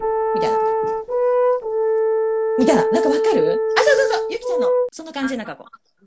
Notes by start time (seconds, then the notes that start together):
0.00 A4
1.08 B4
1.62 A4
4.41 B4